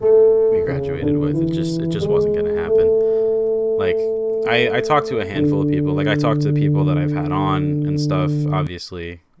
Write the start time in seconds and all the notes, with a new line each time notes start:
0.00 A3
0.67 C#3
1.02 D3
1.33 E3
2.00 G#3
2.66 A3
5.35 D3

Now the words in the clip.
we graduated with. It just it just wasn't going to happen. Like I I talked to a handful of people. Like I talked to the people that I've had on and stuff. Obviously,